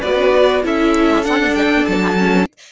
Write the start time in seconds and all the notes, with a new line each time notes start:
0.00 B3 F#4 B4 D5
0.62 C#4 E4 A4 E5
1.24 D4 F#5
1.55 G5
1.85 F#3 A5
2.17 C#4